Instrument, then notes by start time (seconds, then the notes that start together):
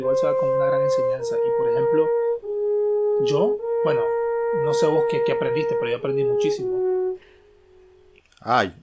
horn
0.00 C5
1.18 A#4
2.42 G#4
3.59 A#4
5.99 G#4
6.57 F#4